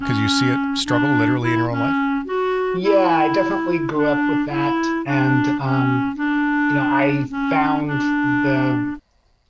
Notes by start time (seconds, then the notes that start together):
0.00 C#4
0.85 D4
1.40 E4
1.69 C#4
2.25 F#4
2.80 E4
3.94 D4
4.49 E4
5.05 D4
5.62 C#4
6.15 D4
7.28 C#4
7.84 D4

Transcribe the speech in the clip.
Because you see it struggle literally in your own life. Yeah, I definitely grew up with that, and um, you know, I found the